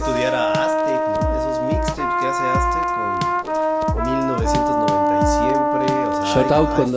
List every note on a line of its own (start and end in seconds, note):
0.00 1.97 D#4
1.97 3.45 F4
3.46 3.95 D#4
3.97 4.43 E4
4.43 6.89 D4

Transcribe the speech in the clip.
estudiar a Aztec, ¿no? Esos mixtapes que hace Aztec con 1990 y siempre. O sea, Shout hay- out hay con